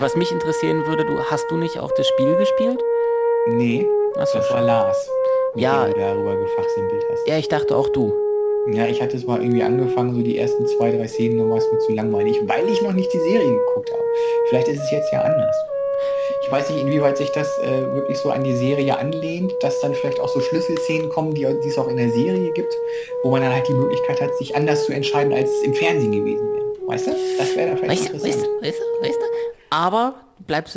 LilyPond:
\new Staff \with { instrumentName = "horn" } { \time 4/4 \tempo 4 = 65 ais'2 c''4 ais'4 | gis'8 cis''4 c''8 ais'2 | gis'2 fis'4 gis'4 | a'4 gis'8 ais'8 b'4 ais'4 |
dis''4 cis''2.~ | cis''4 b'2 ais'4~ | ais'4 b'4. a'8 gis'4~ | gis'4 fis'4. gis'8 ais'4 | }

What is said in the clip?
Was mich interessieren würde, du hast du nicht auch das Spiel gespielt? Nee, so, das war Lars, ja, du darüber gefachsimpelt hast. Ja, ich dachte auch du. Ja, ich hatte es mal irgendwie angefangen, so die ersten zwei, drei Szenen, dann war es mir zu langweilig, weil ich noch nicht die Serie geguckt habe. Vielleicht ist es jetzt ja anders. Ich weiß nicht, inwieweit sich das äh, wirklich so an die Serie anlehnt, dass dann vielleicht auch so Schlüsselszenen kommen, die, die es auch in der Serie gibt, wo man dann halt die Möglichkeit hat, sich anders zu entscheiden, als es im Fernsehen gewesen wäre. Weißt du? Das wäre dann vielleicht weißt interessant. Du, weißt, du, weißt du, aber bleibst